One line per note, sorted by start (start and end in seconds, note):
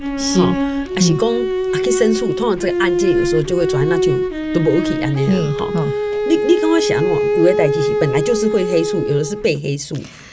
0.00 0.85 C#4
0.85 2.57 F#4
2.59 3.44 F4
3.45 4.31 F#4
4.31 5.14 D#4
5.14 9.42 G#4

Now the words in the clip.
是，还、嗯、是讲啊去申诉。通常这个案件有时候就会转，那就 都不 OK 安尼了，哈、哦。你你刚刚想喏，有的代志是本来就是会黑素，有的是被黑素。